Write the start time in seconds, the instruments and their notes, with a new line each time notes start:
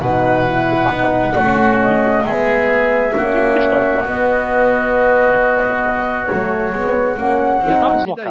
0.00 double bass B2, horn D#4, oboe B4, flute F#5
0.46 horn E4
0.88 double bass B3, horn D#4
1.33 double bass A3, horn C#4, oboe F#4
1.81 flute D#5
2.24 double bass G#3, horn B3, oboe G#4, flute E5
3.15 double bass A#3, horn C#4, oboe F#4
4.03 horn B3, double bass B3, flute D#5
6.25 horn A3, flute C#5
6.32 double bass F#3
6.72 double bass G#3, horn B3
7.16 double bass A#3, horn C#4, flute F#5
7.60 double bass C4, horn D#4